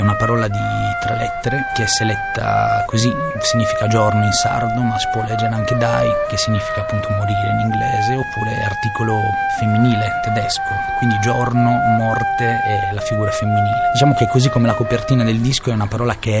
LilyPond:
\new Staff \with { instrumentName = "flute" } { \time 4/4 \tempo 4 = 125 dis''4 f''2 g''4~ | g''4 f''4 cis''4 dis''4 | f''2 fis''4 f''8 dis''8 | d''4 dis''2 f''4 |
g''4 gis''2 g''4 | f''2 g''2 | f''4 g''2 dis''4 | f''2 dis''2 | }